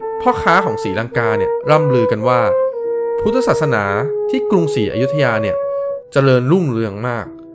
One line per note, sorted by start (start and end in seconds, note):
0.00 1.06 A4
1.11 1.62 A#4
1.62 2.17 B4
2.19 2.72 C5
2.72 3.81 A#4
3.84 4.91 G#4
4.91 6.00 C#5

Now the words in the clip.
พ่อค้าของศรีลังกาเนี่ยร่ำลือกันว่าพุทธศาสนาที่กรุงศรีอยุธยาเนี่ยเจริญรุ่งเรืองมาก